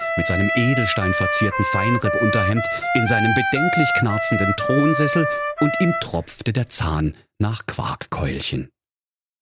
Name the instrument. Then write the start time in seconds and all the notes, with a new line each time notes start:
trumpet
0.00 E5
1.00 D5
1.51 C5
2.03 D5
2.55 E5
2.81 F5
3.06 G5
3.54 F5
4.08 E5
4.58 D5
5.56 E5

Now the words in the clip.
mit seinem edelsteinverzierten Feinrippunterhemd in seinem bedenklich knarzenden Thronsessel und ihm tropfte der Zahn nach Quarkkeulchen.